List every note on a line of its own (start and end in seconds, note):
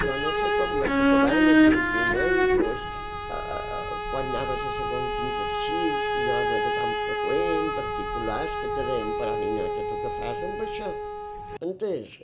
0.00 0.85 G#4
0.87 1.29 C#4
1.29 1.71 D#4
1.74 2.15 F4
2.15 2.58 F#4
2.61 11.57 G#4